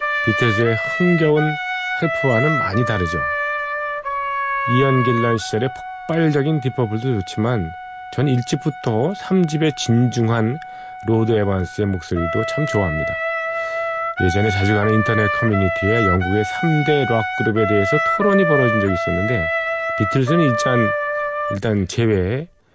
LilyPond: \new Staff \with { instrumentName = "trumpet" } { \time 4/4 \tempo 4 = 89 d''4 e''4 fis''4 e''4 | d''2 cis''2 | fis''1~ | fis''1~ |
fis''2 e''2~ | e''4 fis''4 d''4 e''4 | fis''2 e''4 d''4 | e''2 d''2 | }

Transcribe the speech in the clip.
비틀즈의 흥겨운 Help와는 많이 다르죠. 이언 길런 시절의 폭발적인 딥퍼플도 좋지만 전 1집부터 3집의 진중한 로드 에반스의 목소리도 참 좋아합니다. 예전에 자주 가는 인터넷 커뮤니티에 영국의 3대 락 그룹에 대해서 토론이 벌어진 적이 있었는데 비틀즈는 일단 일단 제외에